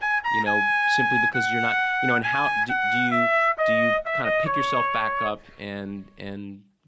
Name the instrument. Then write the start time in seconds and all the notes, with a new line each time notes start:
trumpet
0.00 G#5
0.23 A#5
0.45 G#5
1.33 F#5
2.22 G#5
2.68 F#5
3.11 E5
3.57 D#5
4.05 E5
4.23 D#5
4.45 C#5